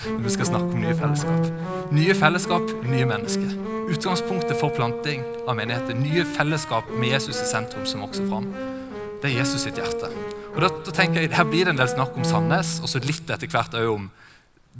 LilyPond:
\new Staff \with { instrumentName = "double bass" } { \time 4/4 \tempo 4 = 148 a8 g8 f4 e8 d8 e4 | fis4 g4 a4 ais4 | g4 a4 ais2~ | ais2 c'4 d'4 |
dis'4 a4 b4 c'4 | g4 c'4 gis4 cis'4 | ais4 gis4 dis4 e4 | a4 b4 e2 | }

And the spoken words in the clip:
når vi skal snakke om nye fellesskap. Nye fellesskap, nye mennesker. Utgangspunktet for planting av menigheter. Nye fellesskap med Jesus i sentrum som vokser fram. Det er Jesus sitt hjerte. Og da, da tenker jeg, Her blir det en del snakk om Sandnes, og så litt etter hvert òg om